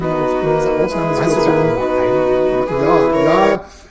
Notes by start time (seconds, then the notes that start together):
0.00 B3 D#4 F#4 B4
0.44 A#3
0.89 G#3 E4 G#4
1.34 A#3
1.77 B3 D#4 F#4
2.66 E3 E4 G#4
3.13 A#4 C#5